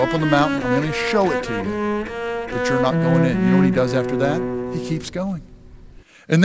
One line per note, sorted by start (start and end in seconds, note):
0.00 0.20 E4
0.20 0.41 D#4
0.41 0.61 C#4
0.61 0.82 B3
0.83 1.24 A#3
1.26 1.43 B3
1.43 1.64 A#3
1.64 2.06 G#3
2.07 2.48 A#3
2.51 2.90 B3
2.90 3.31 E3
3.32 3.74 F#3
3.76 5.01 B2